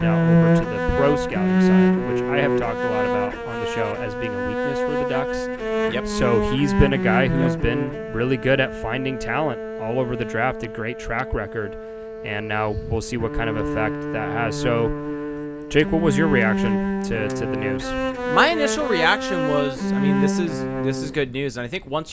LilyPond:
\new Staff \with { instrumentName = "cello" } { \time 4/4 \tempo 4 = 91 e4 b4 fis4 b,4 | b4 ais4 b2~ | b8 a8 gis4 g8 fis8 e8 d8 | a1~ |
a1 | d1 | g2 c4 c'8 b8 | a8 b8 c'4 g4 c4 | }